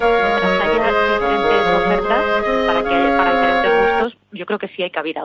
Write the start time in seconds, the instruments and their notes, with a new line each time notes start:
0.00 bassoon A#3, clarinet A#4, oboe C#5, flute F5
0.21 bassoon G#3
0.41 bassoon F#3, flute D#5
0.62 bassoon D#3
0.81 bassoon G#3, clarinet G#4, oboe C5
1.19 bassoon C#3, oboe C#5, flute F5
1.42 bassoon D#3
1.64 bassoon F3
1.84 bassoon F#3
2.02 bassoon G#3, oboe C5, flute D#5
2.42 bassoon C4, oboe D#5
2.83 bassoon C#4, oboe C#5, flute F5
3.25 bassoon C4
3.62 bassoon A#3, clarinet A#4, flute G5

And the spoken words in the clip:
mientras haya diferentes ofertas para que haya, para diferentes gustos, yo creo que sí hay cabida.